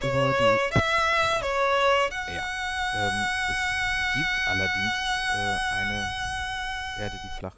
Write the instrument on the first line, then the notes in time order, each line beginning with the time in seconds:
violin
0.01 C#5
0.71 E5
1.41 C#5
2.10 F#5